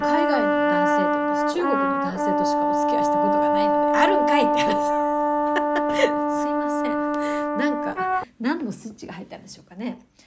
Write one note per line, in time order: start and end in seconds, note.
0.00 1.57 D4
1.61 2.14 C#4
2.14 7.96 D4
7.96 8.22 F#4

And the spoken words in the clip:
海外の男性って私、中国の男性としかお付き合いしたことがないので、あるんかいって話。すいません。なんか、何のスイッチが入ったんでしょうかね。